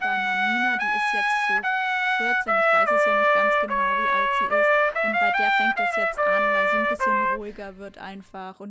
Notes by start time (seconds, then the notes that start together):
0.00 F#5
0.79 G#5
1.63 F#5
2.46 E5
2.86 D5
3.68 C#5
4.50 D5
4.94 E5
5.13 F5
5.33 G5
5.76 F5
5.92 E5
6.17 D5
6.99 C5